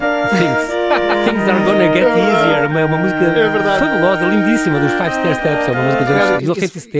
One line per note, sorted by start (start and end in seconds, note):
0.00 0.99 A#3
0.00 0.33 D4
0.00 5.05 A#4
0.00 0.65 F5
0.36 0.67 D#4
0.67 1.34 F4
0.67 1.35 D5
1.01 1.33 G#3
1.33 1.67 G3
1.33 2.35 D#4
1.33 2.02 D#5
1.68 2.02 D#3
2.02 2.70 A#3
2.02 2.69 F5
2.35 2.69 D4
2.69 4.04 D#3
2.69 4.70 D#4
2.69 5.72 G5
4.04 4.71 D#4
4.70 5.05 D4
4.70 5.04 F4
5.04 5.39 C4
5.04 5.38 D#4
5.04 6.06 D#5
5.39 5.73 A#3
5.39 5.71 D4
5.71 6.06 A3
5.71 6.05 C4
5.71 6.39 F5
6.06 6.40 B3
6.06 6.40 D4
6.06 6.39 D5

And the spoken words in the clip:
Things. Things are gonna get é easier. Uma, uma música é fabulosa, lindíssima, dos Five Star Steps. É uma música dos anos 1970.